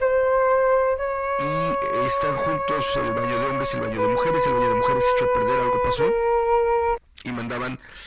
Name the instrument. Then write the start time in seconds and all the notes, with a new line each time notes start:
flute
0.00 C5
0.97 C#5
3.96 B4
5.96 A#4